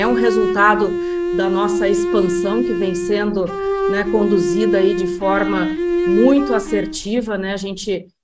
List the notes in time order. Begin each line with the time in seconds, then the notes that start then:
0.00 F#4
0.56 F4
3.47 G4
4.04 F4
5.22 D#4
5.76 F4
6.37 G4
6.66 D#4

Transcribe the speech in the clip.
É um resultado da nossa expansão que vem sendo né, conduzida aí de forma muito assertiva, né? A gente